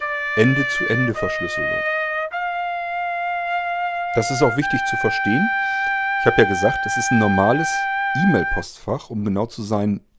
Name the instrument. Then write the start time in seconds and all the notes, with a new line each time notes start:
trumpet
0.00 D5
1.14 D#5
2.31 F5
4.60 G5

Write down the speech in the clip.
Ende-zu-Ende-Verschlüsselung. Das ist auch wichtig zu verstehen. Ich habe ja gesagt, es ist ein normales E-Mail-Postfach, um genau zu sein,